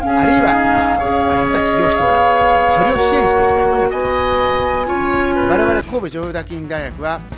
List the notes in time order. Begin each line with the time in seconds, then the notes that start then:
0.00 C#4 G#4 F5
0.51 D#4
0.99 C#4 G#4 C#5
1.50 D#5
1.95 B3 F5
2.92 A#3 F#4 F#5
3.90 B3 D#5 G#5
4.85 C#4 F4 C#5
5.35 B4